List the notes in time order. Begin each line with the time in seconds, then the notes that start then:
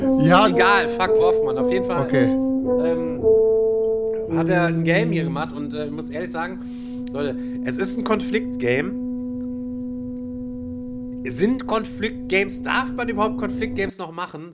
0.00 C4
0.51 A#3
1.05 A3
1.58 B3
2.10 C4
2.65 B3
3.21 A3
4.28 E3
5.33 B3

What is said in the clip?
Ja, Egal, fuck off, Mann. Auf jeden Fall. okay. ähm, hat er ein Game hier gemacht und äh, ich muss ehrlich sagen, Leute, es ist ein Konfliktgame. Sind Konfliktgames, darf man überhaupt Konfliktgames noch machen?